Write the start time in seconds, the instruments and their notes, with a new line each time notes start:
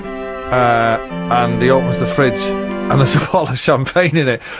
0.00 viola C4, cello C4, violin G4 E5
1.08 cello F3, violin A4 D5
2.15 cello G3, viola B3, violin G4
2.68 violin F4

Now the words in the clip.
uh, and he opens the fridge and there's a bottle of champagne in it